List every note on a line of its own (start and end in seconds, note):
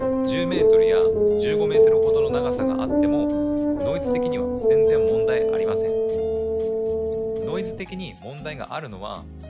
0.00 0.57 C4
0.57 1.14 A3
1.14 1.71 G#3
1.72 2.29 A3
2.29 2.58 B3
2.58 2.87 C4
2.89 3.76 D4
3.76 4.04 C#4
4.04 4.60 B3
4.60 7.78 A3